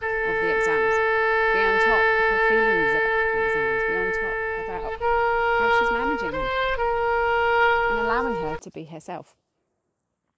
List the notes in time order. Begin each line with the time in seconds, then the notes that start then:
0.01 A4
5.00 A#4
6.32 C5
6.77 A#4